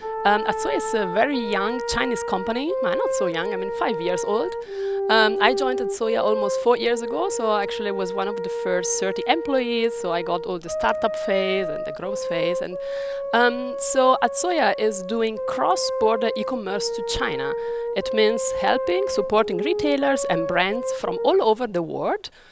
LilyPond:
\new Staff \with { instrumentName = "horn" } { \time 4/4 \tempo 4 = 90 a'2 ais'2 | c''4 ais'2 g'4~ | g'4 c''4 ais'2~ | ais'1 |
dis''2 c''4 cis''4~ | cis''2. c''4~ | c''4 ais'2 c''4~ | c''4 gis'4 cis''4 c''8 ais'8 | }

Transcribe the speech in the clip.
Um, Azoya is a very young Chinese company. Well, not so young. I mean, five years old. Um, I joined Azoya almost four years ago, so actually was one of the first 30 employees. So I got all the startup phase and the growth phase, and um, so Azoya is doing cross-border e-commerce to China. It means helping, supporting retailers and brands from all over the world,